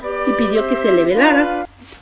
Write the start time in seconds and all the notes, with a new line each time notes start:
0.00 B3 G4 D5
0.53 C4 C5 E5
1.09 D4 F4 B4 F5